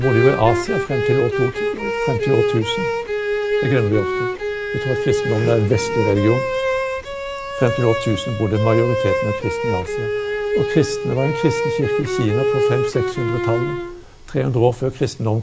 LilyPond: \new Staff \with { instrumentName = "violin" } { \time 4/4 \tempo 4 = 137 g'4 f'8 g'8 gis'4 g'8 gis'8 | ais'4 gis'4 ais'4 gis'4~ | gis'4 fis'4 gis'2~ | gis'4 ais'4 c''2 |
cis''2.~ cis''8 c''8~ | c''4. ais'4 gis'4.~ | gis'4. ais'4. gis'8 fis'8 | gis'4. fis'8 f'2 | }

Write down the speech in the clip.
bodde jo i Asia frem til år, frem til år 1000. Det glemmer vi ofte. Vi tror at kristendommen er en vestlig religion. frem til år 1000 bodde majoriteten av kristne i Asia. Og kristne var jo en kristen kirke i Kina på 500-600-tallet. 300 år før kristendommen